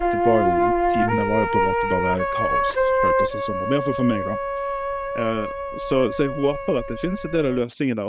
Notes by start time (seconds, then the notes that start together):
0.00 F4
1.07 A#4
2.18 C#5
2.75 C5
3.28 C#5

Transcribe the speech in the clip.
Det var jo, Timene var jo på en måte bare kaos, føltes det som. Iallfall for meg, da. Uh, så, så jeg håper at det finnes en del av løsningen der.